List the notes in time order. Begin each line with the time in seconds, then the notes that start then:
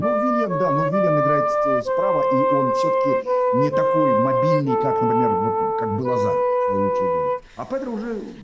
0.00 D5
0.46 C#5
0.90 D5
1.84 C5
3.23 B4
3.70 C5
4.63 A4
6.01 B4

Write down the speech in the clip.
ну, Вильян, да, но Вильян играет э, справа, и он все-таки не такой мобильный, как, например, вот как был Азар в свои лучшие годы. А Педро уже,